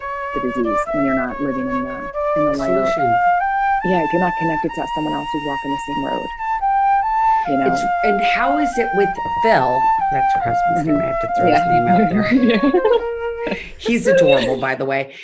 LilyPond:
\new Staff \with { instrumentName = "flute" } { \time 4/4 \tempo 4 = 141 cis''4. d''8 e''4 cis''4~ | cis''4 d''4 e''4 f''4 | g''4 a''2 ais''4~ | ais''2. a''8 g''8~ |
g''8 a''4 f''2~ f''8~ | f''8 g''4 ais''4 a''4 g''8~ | g''8 f''4 e''4 f''4.~ | f''8 dis''8 cis''4 c''8 ais'4. | }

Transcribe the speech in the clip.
the disease, when you're not living in the in the light Solution. Of, yeah, if you're not connected to someone else who's walking the same road. You know, it's, and how is it with Phil? That's her husband's mm-hmm. name. I have to throw yeah. his name out there. He's adorable, by the way.